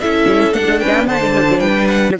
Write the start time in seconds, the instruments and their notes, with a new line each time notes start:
0.00 cello C#4, viola E4, violin A4 E5
0.53 viola D4, cello D4, violin F#5
0.79 viola C#4, violin B4 G5
1.06 cello D3, viola D4, violin C5 A5
1.59 cello G3, violin B4 G5
1.88 violin F#5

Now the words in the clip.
en este programa es lo que lo